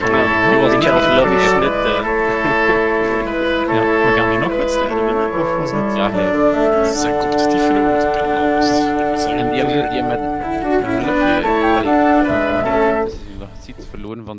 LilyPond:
<<
  \new Staff \with { instrumentName = "flute" } { \time 4/4 \tempo 4 = 147 cis''4. d''8 e''4 d''4~ | d''4 cis''2. | b'4 cis''2 b'4 | cis''2. d''4 |
e''4 fis''2.~ | fis''1~ | fis''2.~ fis''8 g''8 | a''8 g''8 fis''4 e''2 | }
  \new Staff \with { instrumentName = "oboe" } { \time 4/4 a'2 b'4 a'4 | b'4 a'2. | b'4 a'2 b'4 | a'1~ |
a'1~ | a'1~ | a'2. b'4 | cis''4 a'4 b'4 a'4 | }
  \new Staff \with { instrumentName = "cello" } { \time 4/4 e'2. fis'4 | e'1~ | e'1~ | e'2. d'4~ |
d'8 cis'8 d'2.~ | d'1~ | d'4. e'8 fis'8 e'8 d'4 | e'4 d'2 cis'4 | }
  \new Staff \with { instrumentName = "bassoon" } { \time 4/4 a,4 a4 gis4 fis4 | gis4 a2. | gis4 a2 gis4 | a4 e4 g4 fis8 d8 |
a4 d2.~ | d1~ | d2 d'8 cis'8 b4 | a4 d'4 gis4 a4 | }
>>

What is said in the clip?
Nou, die was beetje als Lovie Smith uh, vorig jaar. Ja, maar gaan die nog wedstrijden winnen? Of was dit... Ja, hij. Ze zijn competitief genoeg om het te kunnen alvast. Ik moet zeggen, en die hebben, die hebben met een gelukje, allez, of een ongelukje, het is als je nog het ziet, verloren van